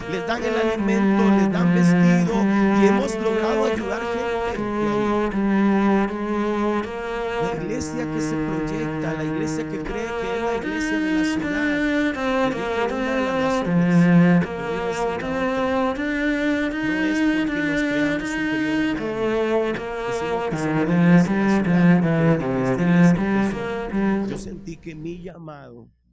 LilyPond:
\new Staff \with { instrumentName = "cello" } { \time 4/4 \tempo 4 = 79 ais8 a8 g4 f4 g4 | a4 ais4 gis4 g4 | gis4 ais4 dis2~ | dis4 ais4 dis'4 d'4 |
c'8 ais8 c'4 f4 ais4 | c'4 d'4 dis'4 d'4 | dis'4 a4 ais4 dis8 f8 | g8 f8 e8 c8 f8 g8 ais8 g8 | }